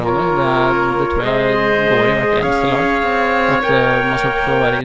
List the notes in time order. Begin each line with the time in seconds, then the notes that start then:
0.00 A#3 F4 A#4 C#5
1.20 G#3 G#4 C5 D#5
2.42 C#4 C#5 F5
3.02 C4
3.61 A#3 A#4 G5